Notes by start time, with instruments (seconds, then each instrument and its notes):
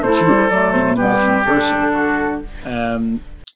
0.00 bassoon A3, clarinet E4, oboe A4, flute C5
0.26 bassoon G3
0.49 bassoon F#3, clarinet A3, flute D5
0.71 flute C5
0.94 bassoon G3, clarinet B3, oboe G4, flute B4
1.19 clarinet C4
1.44 bassoon D3, clarinet D4, flute A4
1.92 oboe F#4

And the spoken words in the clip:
intuitive, being an emotional person. Um,